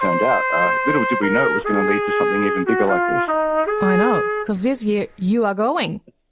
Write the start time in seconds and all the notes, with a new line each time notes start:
0.00 C5
1.22 A#4
1.64 G#4
2.66 F#4
2.88 F4
3.28 D#4
3.66 G#4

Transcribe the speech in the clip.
turned out. Uh, little did we know it was going to lead to something even bigger like this. I know, because this year you are going.